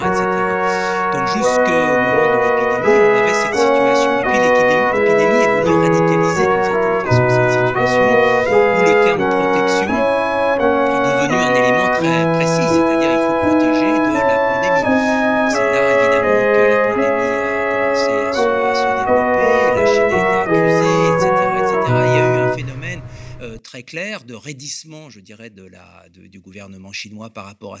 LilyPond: <<
  \new Staff \with { instrumentName = "trumpet" } { \time 4/4 \tempo 4 = 85 cis''2 dis''2 | e''4 fis''4 dis''4 e''4 | cis''2 b'4 dis''4 | f''4 fis''4 gis''4 fis''4 |
dis''4 gis''2. | a''4 gis''4 e''4 dis''4 | e''2 fis''4 dis''4 | e''4 dis''8 cis''4. b'4 | }
  \new Staff \with { instrumentName = "horn" } { \time 4/4 ais'2 b'2~ | b'4 cis''4 b'2~ | b'4 ais'4 fis'4 b'4~ | b'4 ais'4 cis''2 |
b'1 | cis''4 dis''4 cis''4 c''4 | cis''2. b'4~ | b'8 ais'8 b'4. ais'8 fis'4 | }
  \new Staff \with { instrumentName = "trombone" } { \time 4/4 fis'1 | gis'4 cis'4 fis'4 e'4 | gis'4 fis'8 e'8 dis'4 fis'4 | gis'4 cis'4 e'4 cis'4 |
fis'4 e'2.~ | e'4 dis'4 gis'2~ | gis'2 fis'2 | e'8 fis'8 gis'4 fis'8. e'16 dis'4 | }
  \new Staff \with { instrumentName = "tuba" } { \time 4/4 fis2 b4 ais4 | gis4 ais4 b4 gis4 | e4 fis4 b,4 b8 ais8 | gis4 fis4 cis'4 ais4 |
b4 e4 e'4 dis'4 | cis'4 c'4 cis'4 gis4 | cis'2 ais4 b8 ais8 | gis8 fis8 e4 fis4 b,4 | }
>>